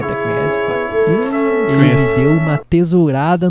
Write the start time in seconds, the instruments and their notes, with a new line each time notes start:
0.00 tuba C#3, trombone E4, horn G#4, trumpet C#5
0.48 tuba C#4
0.67 tuba B3
0.88 tuba A3, horn A4
1.31 trombone C#4, trumpet E5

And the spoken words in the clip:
até conhece, papi. Hum, Ele conheço. me deu uma tesourada